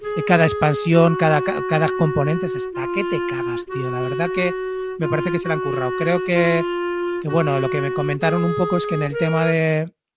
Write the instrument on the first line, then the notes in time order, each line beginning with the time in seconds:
clarinet
0.00 G#4
0.91 F#4
2.72 F4
3.67 F#4
4.99 F4
5.42 F#4
6.32 F4
7.26 F#4
8.19 G#4
9.11 A#4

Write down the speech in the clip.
cada expansión, cada, cada componente. Está que te cagas, tío. La verdad que me parece que se le han currado. Creo que, que, bueno, lo que me comentaron un poco es que en el tema de,